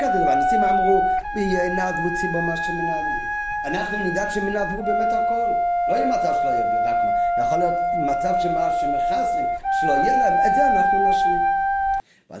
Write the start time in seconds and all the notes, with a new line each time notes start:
0.00 F#5
1.22 G#5
4.79 F5
9.61 G5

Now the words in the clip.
כזה דבר, הניסים אמרו, ינדבו ציבור מה שמנדבים. אנחנו נדאג שמנדבו באמת הכל. לא יהיה מצב שלא יביאו, רק מה. יכול להיות מצב שמה שמחסרים, שלא יהיה להם, את זה אנחנו נשלים. ועל